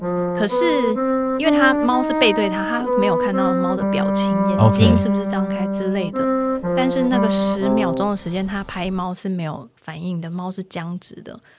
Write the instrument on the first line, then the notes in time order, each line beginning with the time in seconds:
bassoon
0.00 F3
0.48 B3
0.94 C4
1.43 D4
1.89 D#4
2.83 B3
3.31 C4
3.77 G3
6.12 C4
6.62 F3
7.10 G3
7.58 C3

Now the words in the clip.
可是因为它猫是背对他，他没有看到猫的表情，眼睛是不是张开之类的。但是那个十秒钟的时间，他拍猫是没有反应的，猫是僵直的。